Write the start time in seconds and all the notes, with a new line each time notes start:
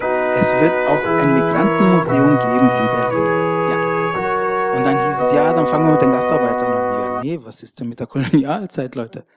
0.00 B3 D#4 F#4 B4
1.03 E3 E4 G#4
1.52 A#4 C#5
2.06 B2 F#4 B4 D#5
3.09 E3 G#4 C#5
4.14 F#3 F#4 A#4
5.17 B3 B4 D#5